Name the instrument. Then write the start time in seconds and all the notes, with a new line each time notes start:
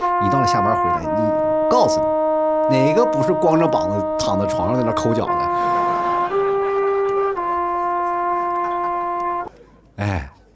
trombone
0.00 F4
1.01 D#4
5.26 F4
6.30 G4
7.35 F4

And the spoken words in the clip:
一到了下班回来，你我告诉你，哪个不是光着膀子躺在床上在那抠脚的？哎，